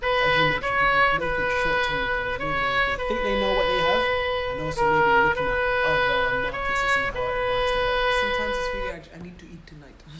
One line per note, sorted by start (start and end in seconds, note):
0.01 0.61 B4
0.61 1.20 C#5
1.20 2.39 B4
2.39 2.97 C#5
2.97 4.76 B4
4.76 5.35 A#4
5.35 6.52 B4
6.52 7.11 C#5
7.14 8.92 B4